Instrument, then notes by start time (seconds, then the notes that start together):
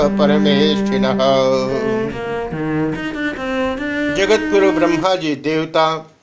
cello
0.01 G3
1.69 A3
2.11 A#3
2.52 D#3
2.95 D#4
3.14 D4
3.36 C4
3.78 D4
4.20 D#4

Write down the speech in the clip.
परमेष्ठिन। जगत गुरु ब्रह्मा जी देवता